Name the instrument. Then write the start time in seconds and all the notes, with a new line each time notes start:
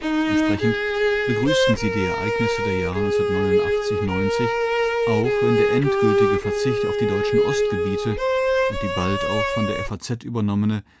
violin
0.01 D#4
0.59 G#4
1.46 C5
1.75 A#4
2.93 G#4
4.07 A#4
5.23 G#4
5.83 G4
6.42 G#4
8.17 C5
8.72 C#5